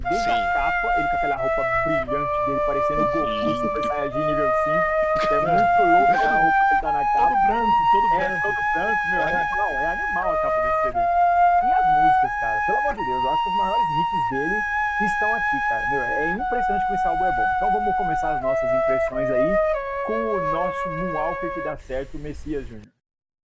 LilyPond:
\new Staff \with { instrumentName = "flute" } { \time 4/4 \tempo 4 = 88 f''2 e''4 d''4~ | d''2 dis''2 | f''4 g''4 gis''8. g''16 ais''4 | gis''2. dis''4 |
f''4 fis''4 gis''4 ais''4~ | ais''4 gis''2. | fis''2. e''4 | dis''4 cis''2. | }